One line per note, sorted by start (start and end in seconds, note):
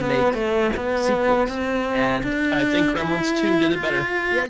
0.00 0.33 B3
0.33 0.70 A3
0.76 1.48 B3
1.48 2.22 C4
2.23 2.97 D4
2.98 3.72 E4
3.73 4.46 F4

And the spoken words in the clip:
make sequels. And I think Gremlins 2 did it better. yeah,